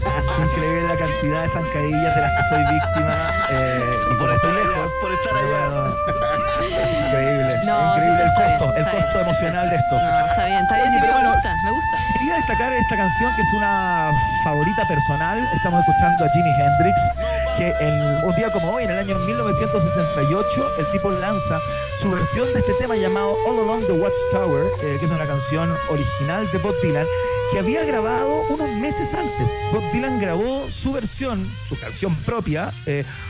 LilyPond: \new Staff \with { instrumentName = "flute" } { \time 4/4 \tempo 4 = 63 c''2 f''4 e''4 | d''4 c''4 d''4 e''4 | f''4 e''4 f''4 g''4 | a''1~ |
a''8 g''8 f''4 e''2 | d''2. cis''8 b'8 | a'4 b'4 cis''2 | b'4 a'4 gis'2 | }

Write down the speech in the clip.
Increíble la cantidad de zancadillas de las que soy víctima. eh, y Por estar estoy allá, lejos, por estar allá. increíble. No, increíble sí, el bien, costo, el costo bien. emocional de esto. No, está bien, está bien. Oye, Sí, pero me bueno, gusta, me gusta. Quería destacar esta canción que es una favorita personal. Estamos escuchando a Jimi Hendrix, que en, un día como hoy, en el año 1968, el tipo lanza su versión de este tema llamado All Along the Watchtower, eh, que es una canción original de Bob Dylan, que había grabado unos meses antes. Bob Dylan grabó su versión, su canción propia, eh,